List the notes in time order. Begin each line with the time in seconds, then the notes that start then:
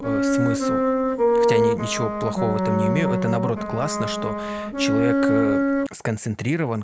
0.00 C#4
0.58 C4
1.17 A#3
1.76 G#3
2.35 F#3
3.55 G#3
4.72 C#4